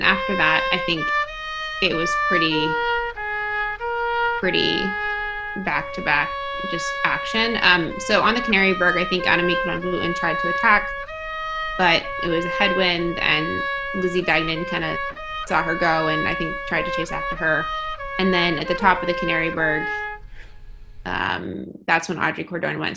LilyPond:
\new Staff \with { instrumentName = "oboe" } { \time 4/4 \tempo 4 = 95 c''4. d''8 dis''4 d''4 | ais'4 gis'4 ais'4 gis'4~ | gis'4 cis''2.~ | cis''8 c''8 cis''8 dis''4 c''4 cis''8~ |
cis''4. dis''4. cis''8 c''8~ | c''8 cis''2 dis''8 c''8 cis''8 | dis''8 cis''2 c''8 cis''8 dis''8~ | dis''8 cis''4 c''16 ais'16 c''4 gis'4 | }